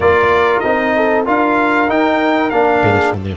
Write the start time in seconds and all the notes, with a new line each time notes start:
0.00 A#3 F4 A#4 D5
0.59 C4 D#4 D#5
0.96 A4
1.25 D4 F4 A#4 F5
1.88 D#4 G5
2.50 A#3 D4 F5
2.83 G#4